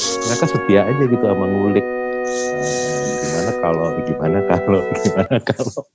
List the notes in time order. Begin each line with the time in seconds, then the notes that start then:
0.00 A#3 C#4 F#4 C#5
1.05 B3 D#5
4.21 G3 G4 E5
4.72 F#3 A4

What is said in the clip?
Mereka setia aja gitu sama ngulik. Eh, gimana kalau gimana kalau gimana kalau.